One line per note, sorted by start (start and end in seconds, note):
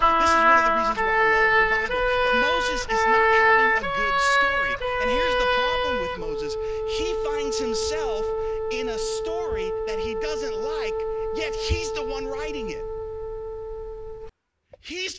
0.00 0.94 E4
0.96 1.89 A4
1.89 2.84 B4
2.88 3.82 A4
3.82 4.77 C#5
4.80 6.17 B4
6.17 14.27 A4